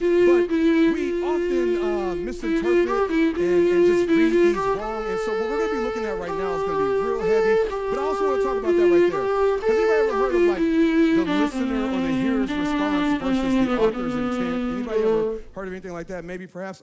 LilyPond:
\new Staff \with { instrumentName = "viola" } { \time 4/4 \tempo 4 = 125 f'4 e'4 f'2~ | f'4 e'8 f'8 g'8 e'8 f'4~ | f'8 e'8 f'8 g'8 a'2~ | a'4 g'2 a'4 |
g'2 f'4 g'4 | a'4 g'8 f'8 e'4. d'8 | c'2 d'4. c'8~ | c'8 b16 a16 b2 a4 | }